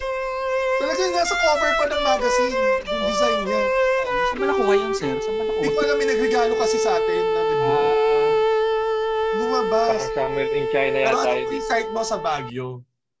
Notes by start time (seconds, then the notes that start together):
0.00 C5
1.23 F5
1.54 E5
1.92 D5
2.19 B4
2.50 C5
2.86 D5
3.45 C5
4.05 B4
4.38 G4
5.01 A4